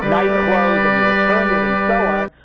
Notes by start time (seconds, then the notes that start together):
0.00 G3 G4 B4 D5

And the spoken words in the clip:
night clothes and you return it and so on.